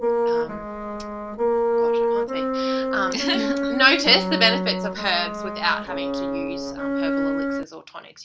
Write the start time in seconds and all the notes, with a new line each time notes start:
0.00 A#3
0.48 G#3
1.37 A#3
2.26 C4
3.17 C#4
4.05 F#3
4.95 G#3
5.86 C#3
6.76 C#4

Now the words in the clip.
Um, Gosh, I can't speak. Um, notice the benefits of herbs without having to use um, herbal elixirs or tonics.